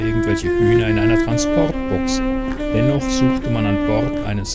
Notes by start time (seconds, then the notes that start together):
0.00 E4
0.43 F4
0.85 E4
1.29 D4
1.71 C4
2.57 D4
2.98 C4
3.42 D4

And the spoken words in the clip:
irgendwelche Hühner in einer Transportbox. Dennoch suchte man an Bord eines